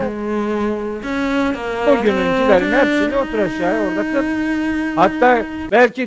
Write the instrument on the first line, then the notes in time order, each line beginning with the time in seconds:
cello
0.00 G#3
1.03 C#4
1.54 A#3
2.07 C4
2.59 D4
3.10 D#4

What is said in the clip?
et. Bugününkilerin hepsini otur aşağıya orada kıl. Hatta belki